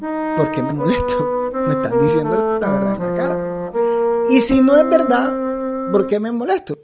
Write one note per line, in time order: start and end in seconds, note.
0.00 0.74 D#4
0.77 1.51 B3
1.52 1.89 C4
1.89 2.22 A#3
2.22 2.59 A3
2.62 2.98 G3
2.98 3.72 F3
3.72 4.46 A#3
4.46 6.13 C4